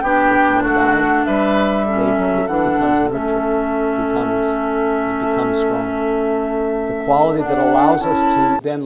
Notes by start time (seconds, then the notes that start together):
0.00 B3 D4 G4 G5
0.62 A3 F#4 F#5
1.24 G3 B4 E5
1.86 C#4 A4
2.17 F#3
2.47 E3 D4 F#5
2.79 D3
3.09 A3 C#4 E5
7.36 D4 F#5
7.99 C#4 E4 A5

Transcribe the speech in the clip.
with more balance, they, it becomes nurtured, becomes, they become strong. The quality that allows us to then